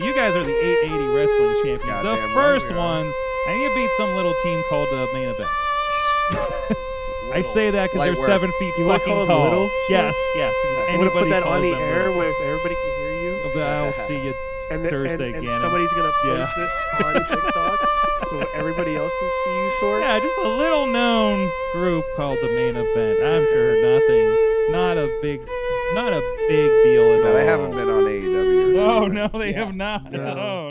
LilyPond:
\new Staff \with { instrumentName = "viola" } { \time 4/4 \tempo 4 = 66 c''8 ais'8 gis'4 cis''4 c''4~ | c''2 d''4 c''4~ | c''1~ | c''1~ |
c''4 d''4 e''4 d''4 | c''1~ | c''8 ais'8 a'2. | b'4 a'4. g'8 fis'4 | }